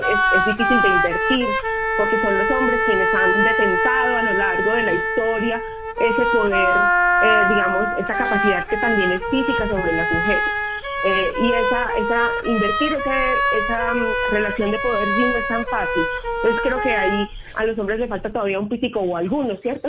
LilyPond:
\new Staff \with { instrumentName = "oboe" } { \time 4/4 \tempo 4 = 111 fis'4 g'4 a'8 c''8 a'4~ | a'1~ | a'2. ais'4 | f'2. g'4 |
gis'4 ais'4 gis'2 | cis''4 b'4 ais'4 dis''4 | cis''4. b'4. cis''4~ | cis''4 b'4 ais'4 gis'4 | }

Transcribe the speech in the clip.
es, es difícil de invertir, porque son los hombres quienes han detentado a lo largo de la historia ese poder, eh, digamos, esa capacidad que también es física sobre las mujeres. Eh, y esa, esa, invertir ese, esa mm, relación de poder sí no es tan fácil. Entonces creo que ahí a los hombres le falta todavía un pítico o algunos, ¿cierto?